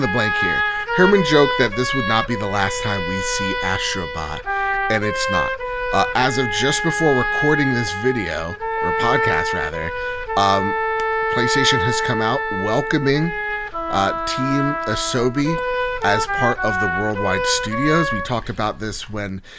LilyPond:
\new Staff \with { instrumentName = "oboe" } { \time 4/4 \tempo 4 = 105 gis'4. ais'8 b'4 cis''4 | b'2.~ b'8. g'16~ | g'8. c''4 b'4 gis'4~ gis'16~ | gis'2. a'4~ |
a'4 b'4 a'2~ | a'2. gis'4 | e'2. b'4 | a'8 g'8 fis'4 b'4 cis''4 | }